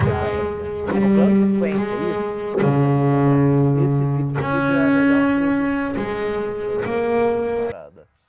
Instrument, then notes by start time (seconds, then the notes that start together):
double bass
0.00 G#3
0.90 G3
1.77 G#3
2.61 C#3
4.40 C#4
5.96 G#3
6.85 A#3